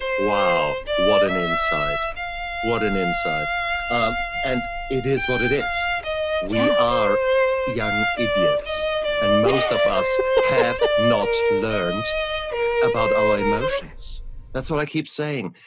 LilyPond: \new Staff \with { instrumentName = "violin" } { \time 4/4 \tempo 4 = 139 c''2 d''4 e''4~ | e''4 f''2.~ | f''1 | g''4 f''4 dis''4 d''4 |
c''2 f''4 d''4 | dis''4 d''4 dis''8 d''8 c''4~ | c''4 d''4 ais'4 dis''4~ | dis''4 ais'4 c''4 ais'8 c''16 cis''16 | }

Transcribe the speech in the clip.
wow, what an insight, what an insight. Um, and it is what it is. We yeah. are young idiots, and most of us have not learned about our emotions. That's what I keep saying.